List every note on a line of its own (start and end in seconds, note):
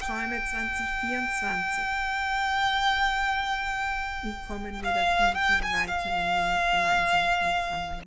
0.00 4.82 G5
4.84 5.34 F5
5.34 5.61 G5
5.62 5.87 G#5
5.87 8.01 F5